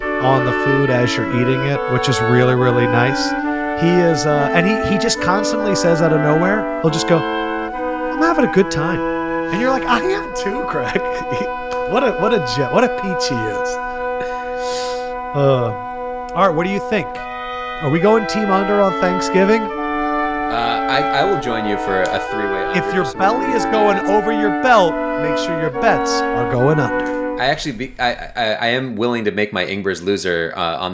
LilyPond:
<<
  \new Staff \with { instrumentName = "flute" } { \time 4/4 \tempo 4 = 70 d''4 e''4 fis''4 g''4 | fis''4 e''4 d''4 e''4 | fis''4. g''8 gis''2 | fis''1~ |
fis''1~ | fis''4 g''4 a''4 fis''4 | g''4 fis''4 g''4 a''8 g''8 | fis''4 e''4 fis''4 b'4 | }
  \new Staff \with { instrumentName = "oboe" } { \time 4/4 a'4. b'8 cis''4 b'4 | a'2~ a'8 g'4. | c''4 b'2.~ | b'1~ |
b'1 | dis''4 e''2 d''4 | e''4 b'2 a'4~ | a'4 b'4 cis''4 fis'4 | }
  \new Staff \with { instrumentName = "clarinet" } { \time 4/4 fis'4 e'4 a'4 d'4~ | d'4 c'4 d'2 | e'4 dis'4 e'2 | dis'1~ |
dis'1 | b'2 a'2~ | a'2 g'4 e'4 | d'2 cis'4 d'4 | }
  \new Staff \with { instrumentName = "bassoon" } { \time 4/4 d'4 cis'4 b8 a8 b8 cis'8 | d'4 a4 b4 c'8 b8 | a4 b4 e2 | b1~ |
b1~ | b4 e'8 dis'8 cis'4 d'4 | cis'4 dis'4 e'4 cis'4 | d'4 b4 ais4 b4 | }
>>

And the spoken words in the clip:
on the food as you're eating it, which is really really nice. He is, uh, and he he just constantly says out of nowhere, he'll just go, "I'm having a good time," and you're like, "I am too, Crack." what a what a jet, what a peach he is. Uh, all right, what do you think? Are we going team under on Thanksgiving? Uh, I, I will join you for a three way under. if your just so we're belly is going defense. over your belt, make sure your bets are going under. I actually be, I, I I am willing to make my Ingber's loser uh, on